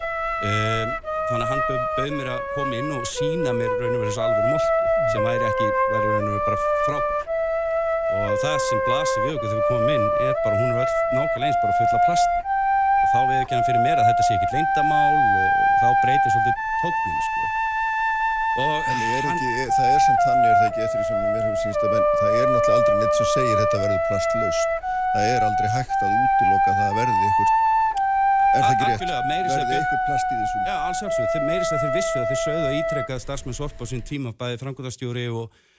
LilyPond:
\new Staff \with { instrumentName = "flute" } { \time 4/4 \tempo 4 = 58 e''4 dis''4 cis''4 b'4 | e''4 c''4 d''4 e''4 | c''4 d''4 e''4 f''4 | g''4 f''4 g''2 |
a''2. g''8 f''8 | e''4 d''2 e''4 | fis''4 g''4 a''4 g''4 | fis''2 e''2 | }